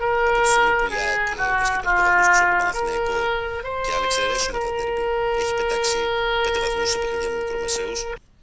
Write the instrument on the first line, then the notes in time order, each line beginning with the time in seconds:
oboe
0.00 A#4
0.90 G#4
1.37 F#4
1.84 F4
2.73 A#4
3.63 C5
4.52 A#4